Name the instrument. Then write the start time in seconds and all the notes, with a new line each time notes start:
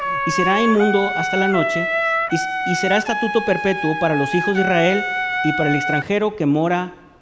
trumpet
0.00 C#5
0.78 F#5
1.53 E5
2.29 F#5
3.05 G#5
4.54 F#5